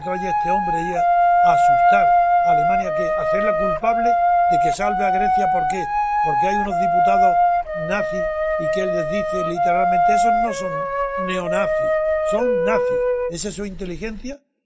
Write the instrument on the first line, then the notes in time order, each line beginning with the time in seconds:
flute
0.00 G#5
0.94 F5
2.83 D#5
3.81 F5
4.77 F#5
5.72 G#5
6.69 F5
7.65 D#5
9.53 F5
10.47 C#5
11.43 D#5
12.38 B4